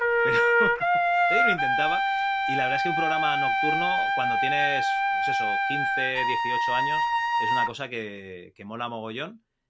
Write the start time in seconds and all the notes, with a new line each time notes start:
0.00 A#4
0.80 F5
1.57 G5
6.14 A#5